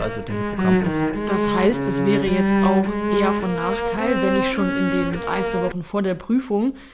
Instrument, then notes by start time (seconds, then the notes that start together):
cello
0.00 A#3
0.30 G#3
0.57 F#3
0.85 D#3
1.14 G#3
1.70 C#3
2.26 G3
2.85 G#3
3.42 A#3
3.98 C4
4.55 C#4
5.14 A#3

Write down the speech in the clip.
also den Hippocampus. Das heißt, es wäre jetzt auch eher von Nachteil, wenn ich schon in den ein, zwei Wochen vor der Prüfung